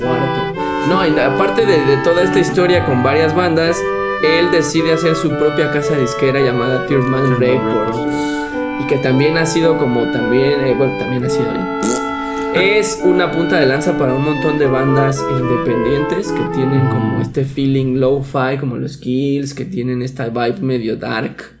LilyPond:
<<
  \new Staff \with { instrumentName = "oboe" } { \time 4/4 \tempo 4 = 111 b'4 c''4 b'4 a'4~ | a'8. g'2 d''4~ d''16~ | d''8. e''4 fis''4 e''4 fis''16~ | fis''8. d''4 e''4 fis''4 g''16~ |
g''4.~ g''16 fis''2 g''16~ | g''8. e''2.~ e''16 | fis''2 a''4 d''4 | e''8 d''8 c''4 b'8 a'4. | }
  \new Staff \with { instrumentName = "saxophone" } { \time 4/4 g'4 a'4 g'2 | fis'8. d'2 b'4 a'16~ | a'8. b'8 cis''8 d''4 cis''4~ cis''16~ | cis''8. b'4 a'2 b'16~ |
b'8. a'2 b'4~ b'16~ | b'8. a'2.~ a'16~ | a'2. gis'8 a'8 | b'4. a'8 gis'4 e'4 | }
  \new Staff \with { instrumentName = "clarinet" } { \time 4/4 e'4 d'2 e'4 | d'8 c'16 b2 g'4 d'16~ | d'8. g'4 a'2 fis'16~ | fis'4.~ fis'16 e'4 d'4~ d'16~ |
d'8. e'4 d'2~ d'16~ | d'8. cis'2.~ cis'16 | d'2~ d'8 e'8 f'4 | e'2 d'8 c'4. | }
  \new Staff \with { instrumentName = "tuba" } { \time 4/4 e4 fis4 g4 c4 | d4 g,4.~ g,16 g4 fis16~ | fis8. e4 d4 a4 ais16~ | ais8. b4 cis'4 d'4 b16~ |
b8. cis'4 d'4 b4 g16~ | g8. a2.~ a16 | d'2~ d'8 c'8 b8 a8 | gis8 e8 a4 e4 a,4 | }
>>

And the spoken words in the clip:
cuarto. No, y aparte de, de toda esta historia con varias bandas, él decide hacer su propia casa disquera llamada Third Man Third Records. Y que también ha sido como también, eh, bueno, también ha sido, ¿eh? Es una punta de lanza para un montón de bandas independientes que tienen como este feeling low-fi, como los Kills, que tienen esta vibe medio dark,